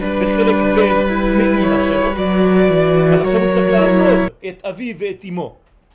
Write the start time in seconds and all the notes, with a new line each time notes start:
0.00 G3 D4 B4
1.08 E4
1.62 C#5
2.14 F#3 F#4 D5
2.69 E3
3.22 F#3 A#4 C#5
3.77 E4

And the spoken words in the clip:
וחלק בן מאימא שלו. אז עכשיו הוא צריך לעזוב את אביו ואת אמו.